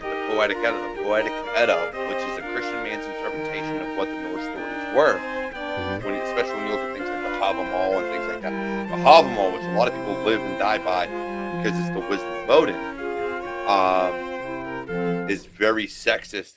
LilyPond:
<<
  \new Staff \with { instrumentName = "trumpet" } { \time 4/4 \tempo 4 = 125 dis''4 ais''4 g''4 f''4 | dis''4 f''4 g''2~ | g''4 f''8 g''4 gis''4 g''8~ | g''8 dis''4 e''4 f''4 g''8~ |
g''8 f''4 g''4 a''4.~ | a''8 g''2~ g''8 gis''4~ | gis''4 g''2 f''4 | g''2. f''4 | }
  \new Staff \with { instrumentName = "violin" } { \time 4/4 ais'2~ ais'8 dis''8 d''4 | c''4 ais'2.~ | ais'2~ ais'8 c''4 d''8~ | d''8 c''2~ c''8 b'8 c''8~ |
c''4. ais'4 c''4.~ | c''1~ | c''4 cis''4 c''8 ais'8 gis'4 | cis''4 c''4. ais'8 a'4 | }
  \new Staff \with { instrumentName = "saxophone" } { \time 4/4 g'4 f'4 g'16 dis'16 ais'4 gis'8 | g'4 f'4 dis'2~ | dis'2.~ dis'8 d'8~ | d'8 g'2 f'4 e'8~ |
e'8 f'4 e'4 f'4.~ | f'8 e'2~ e'8 f'4~ | f'2 e'4 f'4~ | f'2 e'4 c'4 | }
  \new Staff \with { instrumentName = "cello" } { \time 4/4 dis'4 d'4 dis'4 ais4 | c'4 d'4 dis'4 dis4 | dis'4. d'4 c'4 b8~ | b8 c'2 d'4 c'8 |
ais8 a4 g4 f8 g8 a8 | f8 c4. c'8 ais8 gis8 g8 | f4 ais4 c'8 cis'4 c'8 | ais4 c'4 c4 f4 | }
>>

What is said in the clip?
at the Poetic Edda, the Poetic Edda, which is a Christian man's interpretation of what the Norse stories were, Mhm. when especially when you look at things like the Havamal and things like that, the Havamal, which a lot of people live and die by because it's the wisdom of Odin, um, is very sexist